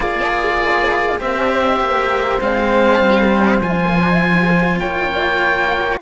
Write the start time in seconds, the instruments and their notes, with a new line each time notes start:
0.00 cello A#3 G#4, flute F4, oboe D5
1.19 cello C4 G4, flute C5, oboe E5
1.80 cello A#3
2.40 cello G#3 C4, oboe F5
3.00 cello G3
3.60 cello F3 F4, oboe G#5
4.79 cello A#3, flute C#5, oboe G5